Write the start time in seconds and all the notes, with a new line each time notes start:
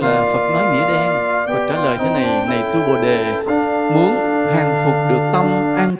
0.00 A#3 F4 D5 F5
1.46 B3 G4 G5
1.75 F4
1.97 C4 D#4 C5
2.22 D4
2.46 C#4 E4 A4
3.47 D4 F5
4.44 D3
5.40 D4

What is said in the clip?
là phật nói nghĩa đen. Phật trả lời thế này này tu bồ đề, muốn hàng phục được tâm, an